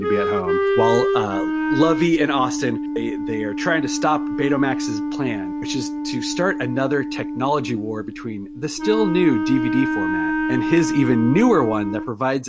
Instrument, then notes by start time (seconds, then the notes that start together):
clarinet
0.00 G#4
0.44 G4
1.26 D#4
2.08 D4
8.77 D#4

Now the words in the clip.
to be at home. While uh Lovey and Austin, they, they are trying to stop Betamax's plan, which is to start another technology war between the still new DVD format and his even newer one that provides